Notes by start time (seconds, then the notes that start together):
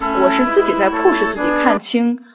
0.00 A3 C#4 E4 A4
0.44 G#3 E4 B4
0.90 A3 A4 C#5
1.34 B3 D4 G#4 D5